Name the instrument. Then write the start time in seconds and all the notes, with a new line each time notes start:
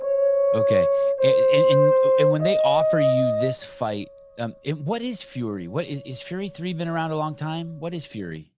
horn
0.00 C#5
1.17 C5
2.38 D#5
3.58 C#5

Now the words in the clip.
Okay, and and and when they offer you this fight, um, what is Fury? What is, is Fury three been around a long time? What is Fury?